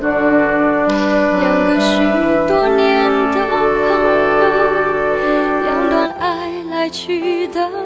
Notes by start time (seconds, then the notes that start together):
0.00 D3 D4 F#4 D5
0.85 G3 B4
1.31 F#3
1.74 G3 E5
2.19 E3
2.60 A3 C#4 A4
3.03 D5
3.45 D3 F#4
5.21 D4
5.64 C#4